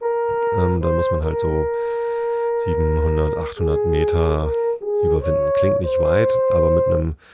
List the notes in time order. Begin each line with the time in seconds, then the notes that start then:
0.01 A#4
0.81 C5
1.22 A#4
3.57 G#4
4.39 A#4
4.81 G#4
5.21 C#5
5.83 C5